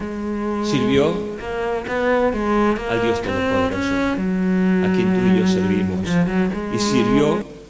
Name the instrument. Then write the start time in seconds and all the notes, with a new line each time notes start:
cello
0.00 G#3
1.39 A#3
1.87 B3
2.33 G#3
2.77 A#3
3.27 C4
3.72 C#4
4.17 F#3
6.06 F3
6.26 F#3
6.53 G#3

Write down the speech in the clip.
sirvió al Dios Todopoderoso, a quien tú y yo servimos. Y sirvió